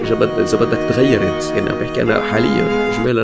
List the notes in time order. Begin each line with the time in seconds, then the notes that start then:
0.00 D#3 A#3 F#4 D#5
2.05 G#3 B3 G#4 F5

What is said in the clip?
إذا بدك إذا بدك تغيرت يعني عم بحكي أنا حاليا اجمالا